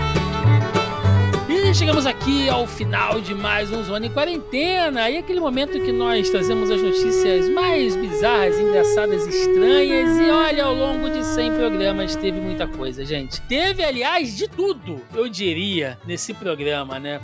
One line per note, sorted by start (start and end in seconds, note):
0.00 5.67 G#4
5.67 8.07 F#4
8.08 9.28 G#4
9.29 9.88 F#4
9.88 10.48 E4
10.50 12.90 D#4